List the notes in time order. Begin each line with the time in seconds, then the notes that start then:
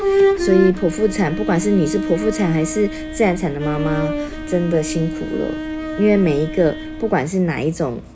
0.00 G4
0.37 F4
0.74 D#4
3.58 D4
4.31 D#4